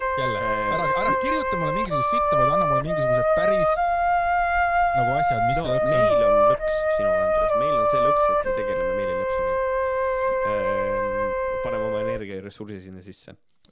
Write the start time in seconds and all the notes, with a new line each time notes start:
0.00 C5
1.89 D5
2.86 D#5
3.75 F5
5.64 D#5
6.09 D5
6.58 D#5
7.49 D5
8.44 C5